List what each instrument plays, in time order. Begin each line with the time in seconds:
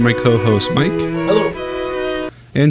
0.00 cello B3, viola D#4, violin F#4 B4
0.75 cello E3, viola E4, violin G#4
1.13 violin A#4 C#5
1.53 cello E4, viola F#4, violin B4 D#5
1.93 cello D#4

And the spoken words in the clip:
my co hosts, Mike Hello. and